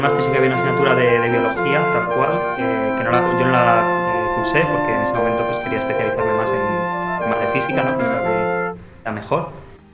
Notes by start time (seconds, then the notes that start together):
0.00 A3 C4 F4 F5
0.27 G4
0.52 F3 F4 A4
1.01 A#3 A#4 G5
1.29 C4 E4
1.54 F3 F4 A4 F5
2.04 A#3 D5 G5
2.56 C4 E4 C5
3.07 F3 F4 A5
4.13 F4
4.37 E4
4.64 D4 D5
4.91 C4
5.13 A#3 G5
5.63 C4 E4 C5
5.93 A#3
6.17 A3 F4 A5
6.45 G3
6.67 F3
6.92 D5
7.06 E5
7.18 A#3 D5 G5
7.69 C4 E4 C5
7.98 F5
8.21 F3 A4